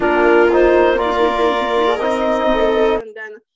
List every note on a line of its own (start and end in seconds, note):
0.00 1.98 A#3
0.00 0.48 D4
0.00 0.97 F4
0.00 0.51 A#4
0.52 0.97 D#4
0.52 0.98 C5
0.97 1.97 F4
0.97 2.47 A#4
0.97 1.97 D5
1.97 2.98 C4
1.97 3.01 D#4
1.97 2.98 D#5
2.52 3.01 A4